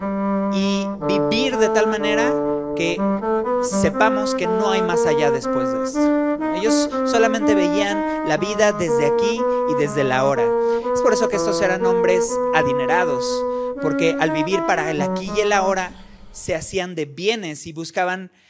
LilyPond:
\new Staff \with { instrumentName = "bassoon" } { \time 4/4 \tempo 4 = 122 g2 d4 a4 | d2 g8 a8 b8 g8 | c'4 a4 ais4 c'4 | d'4 dis'8 d'8 c'4 d'4 |
dis'4 gis4 ais4 b4 | gis4 ais4 b4 e4 | ais4 b2. | cis'4 dis'8 e'8 fis'8 fis8 gis4 | }